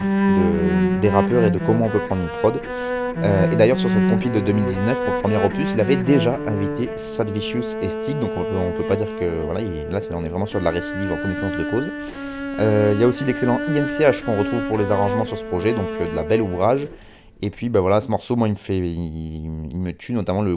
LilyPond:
\new Staff \with { instrumentName = "cello" } { \time 4/4 \tempo 4 = 114 g4 fis4 g8 f8 e8 b8 | ais4 b4 e4 fis4 | b,4 b4 a8 g8 fis8 e8 | d4 a2.~ |
a1 | d'2. cis'4~ | cis'4 d'2 cis'4 | b4 a2. | }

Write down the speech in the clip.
de, des rappeurs et de comment on peut prendre une prod. Euh, et d'ailleurs, sur cette compile de 2019, pour le premier opus, il avait déjà invité Sadvicious et Stick, donc on peut, peut pas dire que, voilà, là, on est vraiment sur de la récidive en connaissance de cause. Euh, il y a aussi l'excellent INCH qu'on retrouve pour les arrangements sur ce projet, donc euh, de la belle ouvrage. Et puis bah voilà, ce morceau, moi, il me fait, il, me tue notamment le